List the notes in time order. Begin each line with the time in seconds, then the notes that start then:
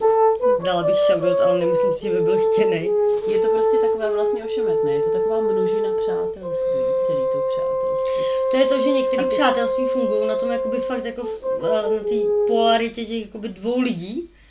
0.00 A4
0.40 B4
0.60 C#5
0.81 D5
1.19 C#5
1.59 B4
2.01 A4
2.80 G#4
3.20 A4
4.00 G#4
4.40 A4
6.41 C5
11.20 A4
11.42 C5
11.59 B4
11.82 A4
12.01 G#4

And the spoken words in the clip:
Dala bych shoutout, ale nemyslím si, že by byl chtěný. Je to prostě takové vlastně ošemetné, je to taková množina přátelství, celý to přátelství. To je to, že některé ty... přátelství fungují na tom jakoby fakt jako v, eh, na té polaritě těch jakoby dvou lidí